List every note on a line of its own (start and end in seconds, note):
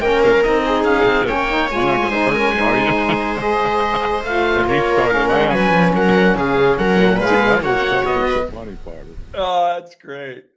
0.00 0.43 A#3
0.00 0.43 C#4
0.00 0.63 A#4
0.00 0.21 G5
0.22 0.42 F5
0.42 0.84 C4
0.42 1.26 D#4
0.42 0.84 D#5
0.65 1.27 G#4
0.84 1.05 C#4
0.84 1.26 F5
1.05 1.26 C4
1.26 1.70 A#3
1.26 1.47 C#4
1.26 2.10 C#5
1.26 1.70 G5
1.48 1.69 D#4
1.70 4.23 G#3
1.70 2.11 F4
1.70 3.39 G#5
2.10 2.32 D#4
2.10 2.31 C5
2.33 2.55 C#4
2.33 2.54 A#4
2.55 3.38 D#4
2.55 4.66 C5
3.38 4.22 G#4
3.38 4.24 D#5
4.23 4.65 A3
4.23 5.08 F4
4.23 4.66 F5
4.65 5.29 A#3
4.65 5.51 A#4
4.65 5.08 C#5
5.08 7.19 C#4
5.08 5.28 F5
5.28 5.52 G#3
5.28 5.48 F#5
5.48 5.71 F#3
5.48 5.93 B4
5.48 5.90 G#5
5.71 5.92 F3
5.93 6.35 F#3
5.93 6.36 A#4
5.93 6.37 F#5
6.35 6.77 C#3
6.35 6.79 G#4
6.35 6.77 F5
6.77 7.18 F#3
6.77 7.16 A#4
6.77 7.19 F#5
7.16 7.60 G#3
7.16 7.60 G#4
7.16 7.58 B4
7.16 7.62 F5
7.60 8.02 A#3
7.60 8.45 F#4
7.60 8.26 C#5
7.60 8.05 F#5
8.04 8.47 B3
8.04 8.47 D#5
8.26 8.47 B4